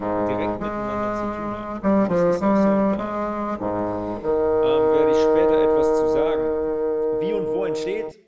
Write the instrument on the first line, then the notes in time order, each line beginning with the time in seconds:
bassoon
0.00 G#2
0.60 G#3
1.82 G3
2.08 F3
2.39 G3
2.97 G#3
3.59 G#2
4.22 D#3